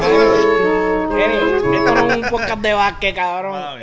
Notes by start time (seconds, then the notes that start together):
0.00 A3 E4 A4 C#5
0.30 G#3
0.56 F#3 D#4
1.09 G#3 G#4 C5
1.37 E4
1.49 F#4
1.60 C#3 E4 C#5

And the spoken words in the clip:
Anyway, esto no es un podcast de básquet, cabrón.